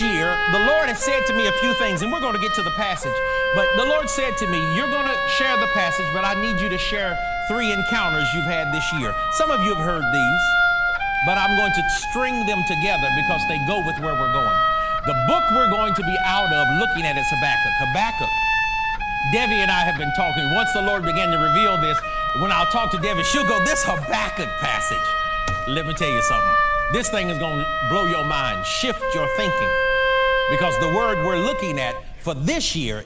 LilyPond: \new Staff \with { instrumentName = "oboe" } { \time 4/4 \tempo 4 = 60 gis'4 c''4 dis''4 c''4 | cis''2. f''4~ | f''4 dis''4 f''4 g''4 | gis''2 dis''4 e''4 |
fis''4 gis''4 a''4 gis''4 | fis''4 e''4 dis''4 cis''4 | dis''2 d''4 dis''4~ | dis''4 c''2. | }